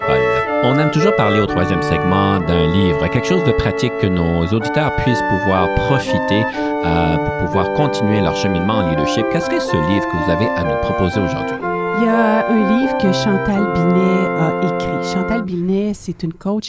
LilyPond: <<
  \new Staff \with { instrumentName = "trumpet" } { \time 4/4 \tempo 4 = 124 e''4 f''4 e''4 d''4~ | d''4 e''2.~ | e''4. fis''4 a''4 g''8~ | g''8 a''4 fis''2 g''8~ |
g''1 | a''2 g''2 | f''4 g''2. | f''1 | }
  \new Staff \with { instrumentName = "horn" } { \time 4/4 cis''4 d''4 cis''4 a'4~ | a'1~ | a'2.~ a'8 b'8~ | b'8 c''4 a'2 b'8~ |
b'2 c''2~ | c''4 d''2 c''8 ais'8 | a'4 d''4 c''4. ais'8 | a'1 | }
  \new Staff \with { instrumentName = "trombone" } { \time 4/4 a'2~ a'8 g'8 fis'4~ | fis'4 cis'2.~ | cis'4. d'2~ d'8~ | d'8 dis'4 d'2~ d'8~ |
d'2 e'8 f'8 g'8 e'8 | f'2. e'4 | f'2~ f'8 d'8 e'4 | c'1 | }
  \new Staff \with { instrumentName = "tuba" } { \time 4/4 a4 d'4 a4 d4~ | d4 a2.~ | a4. d'4 fis4 g8~ | g8 c'4 d'4 d4 g8~ |
g2 c'8 d'8 e'8 c'8 | f'8 e'8 d'8 c'8 ais4 c'4 | f4 ais4 c'4 c4 | f1 | }
>>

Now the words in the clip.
Hull. On aime toujours parler au troisième segment d'un livre, quelque chose de pratique que nos auditeurs puissent pouvoir profiter euh, pour pouvoir continuer leur cheminement en leadership. Quel serait ce livre que vous avez à nous proposer aujourd'hui? Il y a un livre que Chantal Binet a écrit. Chantal Binet, c'est une coach